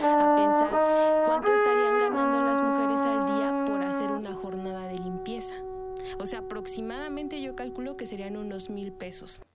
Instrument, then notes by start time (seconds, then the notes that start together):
trombone
0.00 D4
0.72 D#4
1.42 G#4
2.12 C#4
4.21 F#4